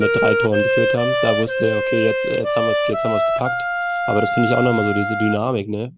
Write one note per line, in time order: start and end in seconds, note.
0.00 0.49 A#4
0.50 0.96 C5
0.96 1.45 D5
1.47 2.43 C5
2.43 2.92 D5
2.92 3.40 E5
3.43 5.37 F5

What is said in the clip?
mit drei Toren geführt haben, da wusste er, okay, jetzt, jetzt haben wir es, jetzt haben wir es gepackt. Aber das finde ich auch nochmal so diese Dynamik, ne?